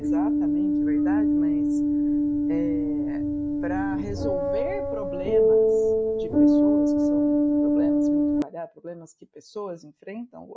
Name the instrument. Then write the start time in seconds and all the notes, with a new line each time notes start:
tuba
0.00 D4
4.20 C#4
5.25 A3
6.32 D4